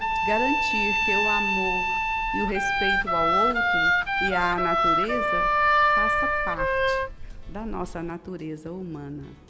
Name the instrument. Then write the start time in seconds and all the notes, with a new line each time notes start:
oboe
0.00 A5
2.53 G5
3.06 E5
3.54 F5
4.06 G5
4.30 F5
4.56 E5
5.08 D5
6.57 C5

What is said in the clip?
garantir que o amor e o respeito ao outro e à natureza faça parte da nossa natureza humana.